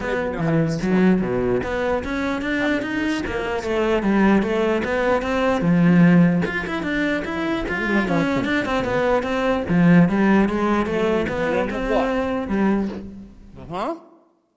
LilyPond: \new Staff \with { instrumentName = "cello" } { \time 4/4 \tempo 4 = 149 b4 e4 fis4 b,4 | b4 cis'4 d'4 dis'4 | ais4 a4 g4 a4 | b4 c'4 f2 |
f'8 e'8 d'4 e'4 f'4 | cis'4 d'8 c'8 b4 c'4 | f4 g4 gis4 a4 | b4 c'2 g4 | }